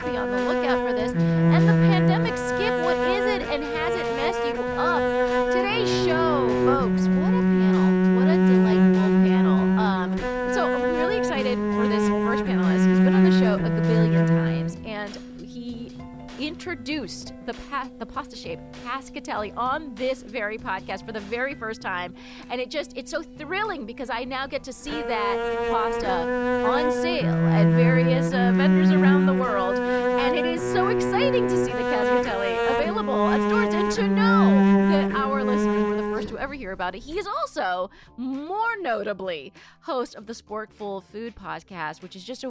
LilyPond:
\new Staff \with { instrumentName = "cello" } { \time 4/4 \tempo 4 = 53 b4 e4 b4 ais4 | b4 b,4 fis2~ | fis4 b4 gis4 fis4 | e4 b2.~ |
b1~ | b2 ais4 b4 | e4 fis4 b4 b,4 | b8 ais8 gis4 g4 gis4 | }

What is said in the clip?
be on the lookout for this. And the pandemic skip, what is it and has it messed you up. Today's show, folks, what a panel. What a delightful panel. Um, so I'm really excited for this first panelist. He's been on the show a gabillion times and he introduced the pa- the pasta shape cascatelli on this very podcast for the very first time. And it just it's so thrilling because I now get to see that pasta on sale at various uh, vendors around the world. And it is so exciting to see the Cascatelli available at stores and to know that our listeners were the first to ever hear about it. He is also, more notably, host of the Sporkful Food Podcast, which is just a